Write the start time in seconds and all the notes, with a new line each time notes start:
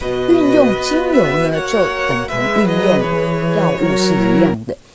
0.00 B2 F#4 B4 D#5
0.76 B3
1.12 E5
1.52 A#3 C#5 F#5
2.28 G#3 G#4 B4 E5
2.65 F#3 D#5
3.00 E3 C#5
3.80 F#3 F#4 A#4
4.18 E4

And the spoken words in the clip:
运用精油呢就等同运用药物是一样的。